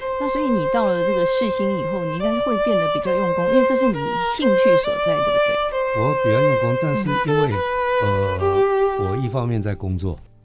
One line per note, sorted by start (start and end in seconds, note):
0.00 2.19 C5
2.19 3.05 D5
3.05 3.93 C5
3.93 4.38 A#4
4.41 4.83 C5
4.83 5.71 D5
5.71 7.03 C5
7.06 7.27 B4
7.27 7.49 A4
7.50 8.38 B4
8.38 9.26 G4